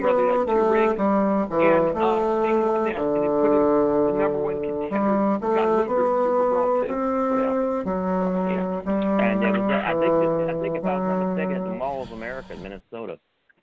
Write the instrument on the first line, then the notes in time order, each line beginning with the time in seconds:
bassoon
0.00 B3
0.45 A3
0.97 G3
1.49 E3
1.93 A3
2.95 D3
4.90 G3
5.40 A3
5.86 B3
6.87 C4
7.84 F#3
8.85 G3
9.84 E3
10.82 F#3